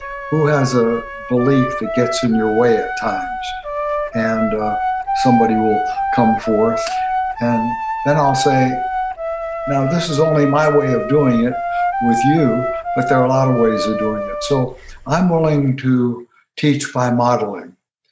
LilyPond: \new Staff \with { instrumentName = "flute" } { \time 4/4 \tempo 4 = 131 cis''2. d''4 | e''4 fis''2. | d''4 e''4 fis''4 g''4 | fis''4 g''4 e''4 fis''4 |
a''2 g''4 fis''4 | e''2 dis''2~ | dis''4 f''4 g''4 e''4 | f''4 d''2. | }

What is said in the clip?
Who has a belief that gets in your way at times? And uh, somebody will come forth. And then I'll say, now, this is only my way of doing it with you, but there are a lot of ways of doing it. So I'm willing to teach by modeling.